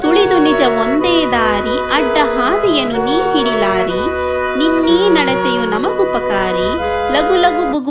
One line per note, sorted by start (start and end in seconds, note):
0.00 0.98 A#3
0.00 1.93 F#4
0.00 0.97 C#5
0.00 0.48 F#5
0.50 0.98 E5
0.98 1.94 B3
0.98 2.91 B4
0.98 1.95 D#5
1.93 2.43 A#3
1.93 2.90 G#4
1.93 2.92 E5
2.44 2.91 G#3
2.90 3.88 A#3
2.90 6.77 F#4
2.90 3.87 C#5
2.90 3.41 F#5
3.43 3.88 E5
3.87 4.86 B3
3.87 4.82 B4
3.87 4.85 D#5
4.82 5.81 F#3
4.82 5.78 A#4
4.82 5.83 C#5
5.81 6.78 B3
5.81 7.75 B4
5.81 6.77 D#5
6.77 7.75 G#3
6.77 7.75 G#4
6.77 7.74 F5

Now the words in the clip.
ತುಳಿದು ನಿಜ ಒಂದೇ ದಾರಿ, ಅಡ್ಡ ಹಾದಿಯನು ನೀ ಹಿಡಿಲಾರಿ, ನಿನ್ನೀ ನಡತೆಯು ನಮಗುಪಕಾರಿ, ಲಘು ಲಘು ಬುಗು